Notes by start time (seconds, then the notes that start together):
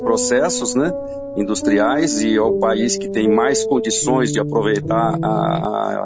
0.00 B3
0.82 C#4
1.60 D4
2.43 G3
3.22 A3
4.01 D3
4.84 E3